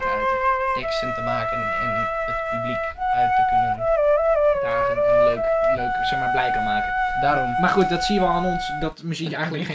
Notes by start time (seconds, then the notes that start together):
0.00 C5
0.81 E5
2.94 F#5
3.77 E5
3.96 D5
4.16 E5
4.35 D5
4.54 C#5
4.94 D5
5.36 E5
5.76 F#5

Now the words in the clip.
te uiten. teksten te maken en het publiek uit te kunnen. Dagen en leuk, leuk, zeg maar, blij kan maken. Daarom Maar goed, dat zie je wel aan ons, dat muziek eigenlijk geen...